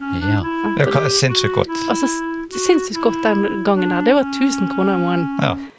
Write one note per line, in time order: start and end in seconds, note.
0.00 0.20 C#4
0.20 0.40 D4
0.41 0.81 E4
0.81 1.23 G4
1.26 1.65 F#4
1.65 2.48 E4
2.48 2.90 F#4
2.91 3.72 E4
3.72 4.13 D4
4.15 5.70 C#4